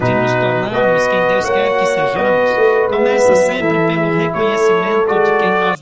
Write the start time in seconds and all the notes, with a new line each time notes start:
0.00 B2 D#4 F#4 B4
0.71 B3 F#4 B4 D#5
1.44 A#3 C#5 F#5
2.15 B3 B4 D#5
2.56 A3
2.87 G#3 B3 E5
3.27 F#3
3.59 E3 E4 A4
3.96 G#4
4.33 A3 A4 C#5
5.07 G#3 F#4 D5
5.40 F#3